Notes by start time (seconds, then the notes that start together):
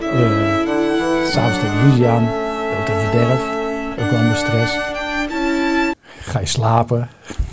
0.00 C#3 E4 A4 E5
0.64 D3 F#5
0.98 E3
1.31 F#3 D4
1.65 G#3
1.98 A3 C#4 E5
3.97 D4 F#5
4.94 G5
5.29 C#4 E4 A5